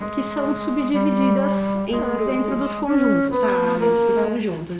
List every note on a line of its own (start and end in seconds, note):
0.00 0.92 G#3
0.92 1.87 G3
1.91 2.85 G#3
2.85 3.30 C#4
3.30 3.78 B3
3.79 4.27 A#3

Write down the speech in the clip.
que são subdivididas grupos. dentro dos conjuntos. Tá, dentro dos É. conjuntos.